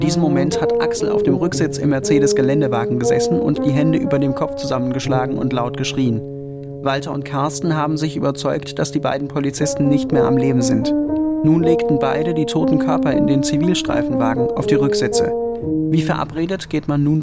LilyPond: \new Staff \with { instrumentName = "tuba" } { \time 4/4 \tempo 4 = 119 f4 ais4 gis8 fis8 cis4 | gis2 ais4 c'4 | cis'2 cis2~ | cis1~ |
cis2. cis'8 c'8 | ais4 c'8 d'8 dis'4 ais4~ | ais4 c'4 d'4 dis'8 d'8 | c'8 ais8 gis4 ais4 dis4 | }